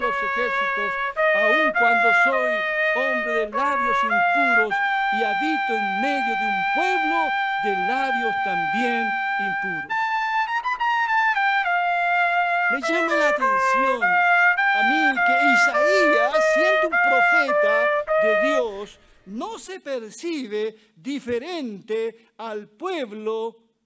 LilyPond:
\new Staff \with { instrumentName = "trumpet" } { \time 4/4 \tempo 4 = 103 cis''2 dis''4 f''4 | dis''2 cis''4 f''4 | g''1~ | g''1~ |
g''4 a''4 ais''16 b''16 ais''8 a''8 g''8 | f''2 e''8 d''8 c''4 | f''4 g''4 f''4 d''4 | dis''4 f''4 d''4 dis''4 | }